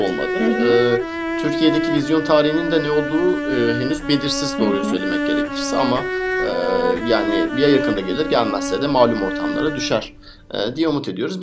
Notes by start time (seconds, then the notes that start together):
0.00 F#4
0.99 E4
2.00 D4
4.00 C#4
4.98 D4
5.46 C#4
5.99 F#4
6.47 B3
6.99 E4
7.48 D4
7.98 C#4
8.95 D4